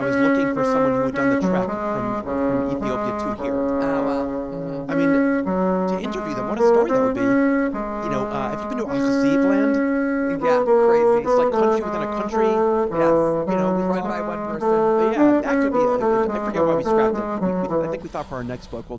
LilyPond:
\new Staff \with { instrumentName = "bassoon" } { \time 4/4 \tempo 4 = 107 cis'4 c'4 cis'8 fis8 gis4 | cis4 gis4 cis2~ | cis8. cis'4 fis4 gis4 ais16~ | ais16 c'8 cis'4 gis2 cis'16~ |
cis'2~ cis'8 b8 ais4 | b8 a8 gis4 a4 e4 | fis4 gis4 a4 d'8 cis'8 | b8 a8 gis8 e8 a8 gis8 fis8 e8 | }